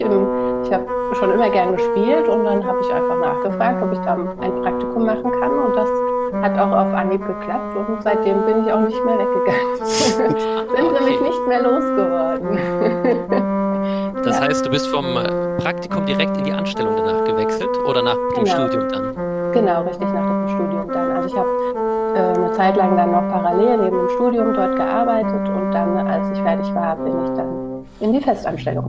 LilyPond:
\new Staff \with { instrumentName = "bassoon" } { \time 4/4 \tempo 4 = 69 b,4 b4 ais4 b4 | fis4 b,4 b4~ b16 g8.~ | g16 gis4 a4 b4 a8.~ | a16 b4 c'4 f4 g8.~ |
g16 c'4 f4 g4 a8.~ | a16 b4 c'8. f4 g4 | c'8 b8 a4 g4 a8 b8 | c'4 g2 c4 | }